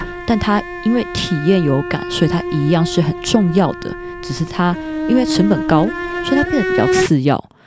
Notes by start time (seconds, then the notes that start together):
0.00 F4
4.73 D#4
5.87 F4
6.45 F#4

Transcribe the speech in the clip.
但它因为体验有感，所以它一样是很重要的。只是它因为成本高，所以它变得比较次要。